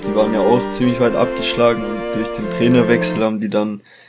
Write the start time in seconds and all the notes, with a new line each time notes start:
0.00 G3 D4 G4 A#4
0.80 A3 C4 F4 C5
1.62 A#3 D5
2.41 F3 A3 C5
2.83 D#4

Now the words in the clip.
Die waren ja auch ziemlich weit abgeschlagen und durch den Trainerwechsel haben die dann,